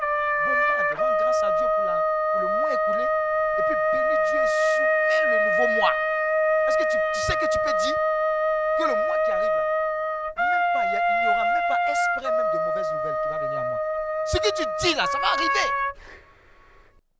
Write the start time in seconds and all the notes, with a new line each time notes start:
0.00 D5
0.97 D#5
10.36 F5
12.23 D#5
15.00 C#5